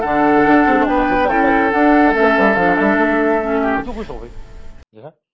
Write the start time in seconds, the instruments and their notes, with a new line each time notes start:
0.00 bassoon D3, clarinet D4, oboe A4, flute F#5
0.47 bassoon D4
0.65 bassoon C4
0.86 bassoon B3, oboe B4, flute G5
1.28 bassoon C#4, clarinet E4, oboe A4
1.70 clarinet D4, bassoon D4, flute F#5
2.12 bassoon A3, clarinet C#4, flute E5
2.38 bassoon G3
2.55 bassoon F3, clarinet D4, flute F5
2.75 bassoon G3, flute E5
2.96 bassoon A3
3.41 clarinet C#4
3.62 oboe G4